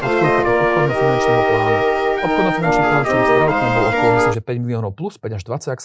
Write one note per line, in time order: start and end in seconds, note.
0.00 0.45 A3
0.00 0.88 F4
0.00 0.43 C5
0.00 0.23 F5
0.23 0.44 D#5
0.44 0.88 A#3
0.44 2.82 A#4
0.44 0.87 D5
0.88 2.63 D#3
0.88 2.21 G4
0.88 2.16 D#5
2.16 2.61 D#4
2.16 2.60 G5
2.61 3.06 A#2
2.61 3.04 D4
2.61 3.04 F5
2.82 3.04 G#4
3.04 3.26 C4
3.04 3.93 D#4
3.04 3.47 G4
3.04 3.47 D#5
3.26 3.47 A#3
3.47 3.90 G#3
3.47 3.92 C5
3.47 4.34 F5
3.90 4.33 A#3
3.90 4.35 D4
3.90 4.14 A#4
4.16 4.35 G#4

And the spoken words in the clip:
odchýlka od obchodno-finančného plánu. Obchodno-finančný plán všeobecne zdravotné bol okolo, myslím, že 5 miliónov plus, 5 až 20, ak